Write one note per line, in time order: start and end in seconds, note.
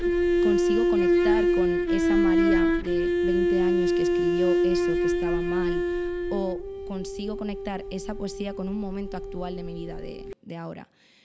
0.00 1.87 F4
1.87 2.81 E4
2.86 6.59 F4
6.59 10.33 G4